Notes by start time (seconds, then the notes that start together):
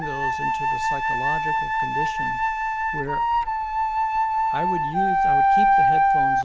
0.00 A5
3.07 A#5
3.45 A5
4.92 G5